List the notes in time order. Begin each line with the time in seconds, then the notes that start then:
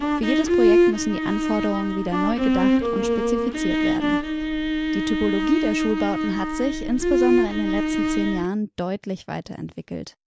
0.00 D4
0.22 D#4
0.48 F4
0.93 D#4
2.11 D4
2.37 C4
2.81 A#3
3.53 D#4
4.00 D4
4.23 D#4
7.01 F4
7.48 D#4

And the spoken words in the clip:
Für jedes Projekt müssen die Anforderungen wieder neu gedacht und spezifiziert werden. Die Typologie der Schulbauten hat sich insbesondere in den letzten zehn Jahren deutlich weiterentwickelt.